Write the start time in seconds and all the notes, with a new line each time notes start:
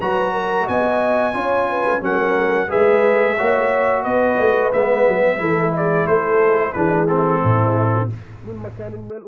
0.00 F#3 F#4 B4 A#5
0.32 A#4
0.68 B3 D#5 G#5
1.33 C#4 F4 C#5
1.69 B4
2.00 F#3 C#4 A#4 F#5
2.68 G#3 G#4 B4 E5
3.37 A#3 F#4 C#5
4.02 B3 B4 D#5
4.38 A3
4.72 G#3 B3 E5
5.07 F#3
5.38 E3 E4 A4
5.76 G#4 D5
6.06 A3 A4 C5
6.72 E3 D4 G#4 B4
7.08 C4 A4
7.41 A2 E4